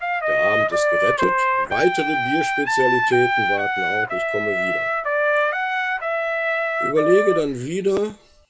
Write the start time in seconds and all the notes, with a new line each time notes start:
0.00 F5
0.21 D#5
0.71 D5
1.18 C5
1.70 G5
2.66 A5
3.11 G5
3.58 F#5
4.09 E5
5.04 D5
5.52 F#5
6.01 E5
6.96 D5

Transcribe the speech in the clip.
der Abend ist gerettet. Weitere Bierspezialitäten warten auch. Ich komme wieder. Überlege dann wieder,